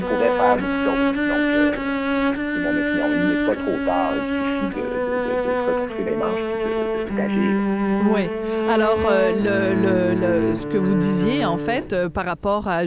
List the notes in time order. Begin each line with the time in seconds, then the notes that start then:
0.00 B3
0.59 C#4
1.14 D4
1.75 C#4
2.35 D4
3.53 C#4
4.72 B3
5.88 A3
7.09 G3
8.24 A3
9.40 A2
10.58 D3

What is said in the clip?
pourrait faire beaucoup de choses. Donc, C'est mon opinion. Il n'est pas trop tard. Il suffit de, se retrousser les manches puis d'agir. Oui. Alors, euh, le, le, ce que vous disiez, en fait, euh, par rapport à